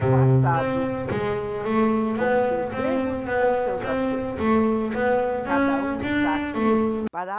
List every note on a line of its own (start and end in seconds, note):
0.00 0.54 C3
0.54 1.08 C4
1.10 1.64 G#3
1.64 2.17 A3
2.17 2.71 B3
2.72 3.26 C4
3.26 3.81 B3
3.83 4.37 C4
4.38 4.93 A3
4.94 5.45 B3
5.45 6.00 C#4
6.03 6.54 D4
6.54 7.08 A3